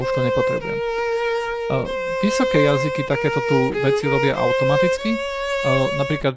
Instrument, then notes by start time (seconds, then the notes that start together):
violin
0.00 C5
0.59 A#4
1.85 C5
3.09 A#4
3.73 G#4
4.01 A#4
4.35 C5
4.97 C#5